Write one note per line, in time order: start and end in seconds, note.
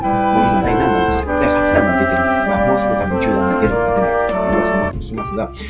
0.00 0.64 G3
0.00 1.22 E4
0.00 0.64 B4
0.00 0.60 G5
0.60 1.24 A3
0.60 1.26 C5
0.60 1.21 F#5
1.24 1.84 B3
1.24 1.84 D4
1.24 3.39 G4
1.24 1.87 D5
1.84 2.45 C4
1.84 2.44 E5
2.44 3.06 G3
2.44 3.07 A#3
2.44 3.05 D5
3.09 3.69 A3
3.09 3.70 C4
3.09 3.69 C5
3.39 4.00 F4
3.69 4.30 A#3
3.69 4.31 A#3
3.69 4.91 D5
4.00 4.30 G4
4.31 4.91 F#3
4.31 4.91 A3
4.31 4.91 A4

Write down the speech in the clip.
もう今第何弾でしたっけ？第8弾まで出てるんですが、もうすぐ多分9弾が出るとか出ないとかって噂も聞きますが、